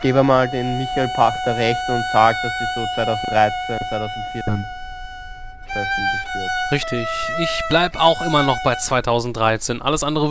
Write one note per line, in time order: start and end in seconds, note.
0.00 5.66 F#5
5.68 6.25 G5
6.25 6.81 F#5
6.81 7.92 E5
7.92 9.05 F#5